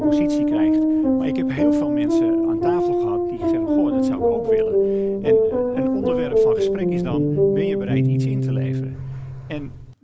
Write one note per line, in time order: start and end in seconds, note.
0.00 0.50 D4
0.50 1.03 D#4
1.03 1.55 C4
1.57 2.07 D4
2.07 2.60 E4
2.61 3.40 F4
3.41 3.66 E4
3.66 3.90 D4
3.90 4.16 C4
4.20 4.44 A#3
4.44 4.70 A3
4.70 5.23 G3
5.24 5.50 A3
5.51 5.74 B3
5.74 6.01 C4
6.02 6.29 B3
6.30 6.56 A3
6.57 6.80 G3
6.80 7.06 F3
7.10 7.35 D3
7.35 7.87 G3
7.87 8.93 C3